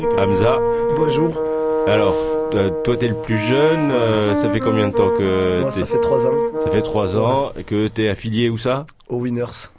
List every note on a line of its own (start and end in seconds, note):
0.00 1.30 A#3
1.33 3.28 D#3
3.28 4.25 D#4
4.25 4.58 D4
4.58 4.90 C4
4.92 5.21 A#3
5.21 5.86 G#3
5.88 6.51 A#3
6.51 7.16 D#3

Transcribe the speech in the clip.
Hamza. Bonjour, Alors, euh, toi, t'es le plus jeune. euh, ça fait combien de temps que moi ça fait trois ans ça fait trois ans que t'es affilié où ça aux Winners.